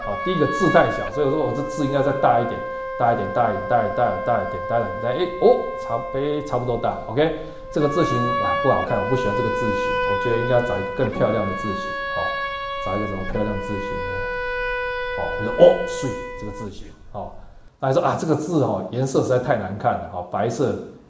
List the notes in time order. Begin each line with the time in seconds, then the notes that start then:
0.00 C#5
1.11 C5
7.79 C#5
8.87 B4
11.11 C#5
13.33 B4